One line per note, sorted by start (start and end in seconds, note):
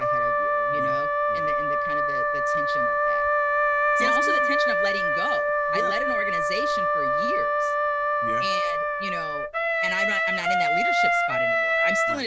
0.00 9.53 D5
9.53 10.40 E5
10.44 11.29 F5
11.29 12.16 E5